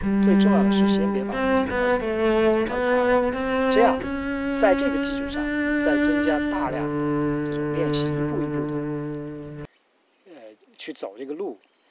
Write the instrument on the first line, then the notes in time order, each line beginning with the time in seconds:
cello
0.02 G3
1.32 C4
1.70 B3
2.00 A3
2.68 B3
3.33 C4
4.02 C#4
5.33 D4
6.66 D3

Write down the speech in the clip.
最重要的是先别把自己玩死了或者玩残了。这样，在这个基础上，你再增加大量的这种练习，一步一步的，呃，去走这个路，